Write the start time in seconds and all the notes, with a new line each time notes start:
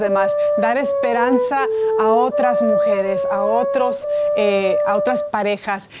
0.00 D5
0.77 C#5
1.14 B4
1.55 A4
2.30 D5
3.04 C#5
4.00 D5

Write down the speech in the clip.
demás, dar esperanza a otras mujeres, a, otros, eh, a otras parejas.